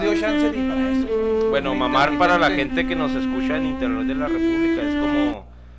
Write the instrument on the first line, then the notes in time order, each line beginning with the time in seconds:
viola
0.02 E4
0.26 D4
0.53 C4
1.07 A3
1.64 D4
2.68 C4
4.27 E4
4.80 D4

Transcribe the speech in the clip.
dio chance ni para eso, güey. Bueno, mamar para la gente que nos escucha en interior de la República es como.